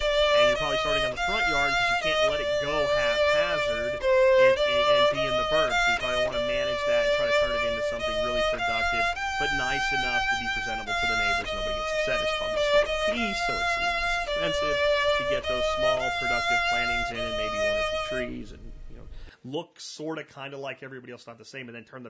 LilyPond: \new Staff \with { instrumentName = "violin" } { \time 4/4 \tempo 4 = 105 d''4 dis''4 f''4. dis''8 | d''2. c''4 | d''4 dis''4 f''8 dis''8 d''4~ | d''2 dis''4 f''4 |
g''2. f''4 | dis''2 d''8 dis''8 f''4~ | f''4 d''2 dis''4 | f''2 dis''2 | }